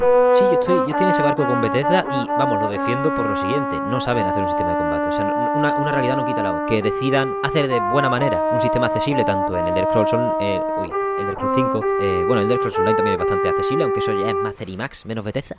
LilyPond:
\new Staff \with { instrumentName = "trombone" } { \time 4/4 \tempo 4 = 132 b4. c'8 d'4 cis'4 | d'8 cis'8 d'4 cis'2~ | cis'4 d'2.~ | d'2. g'4~ |
g'4 f'4 dis'2 | d'4 dis'2. | g'4 c'4 g'2 | a'4 g'2. | }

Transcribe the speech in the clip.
Sí, yo estoy, yo estoy en ese barco con Bethesda y, vamos, lo defiendo por lo siguiente. No saben hacer un sistema de combate. O sea, una, una realidad no quita la otra. Que decidan hacer de buena manera un sistema accesible tanto en el Dark Scrolls... Eh, uy, el Dark Scrolls 5. Eh, bueno, el Dark Scrolls Online también es bastante accesible, aunque eso ya es Master y Max, menos Bethesda.